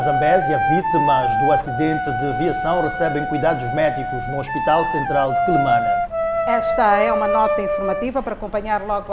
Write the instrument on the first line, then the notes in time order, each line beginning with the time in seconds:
flute
0.00 F#5
0.40 G5
0.82 A5
1.21 G5
1.65 F#5
4.45 A5
5.05 G5
5.26 F5
6.09 E5
6.88 D5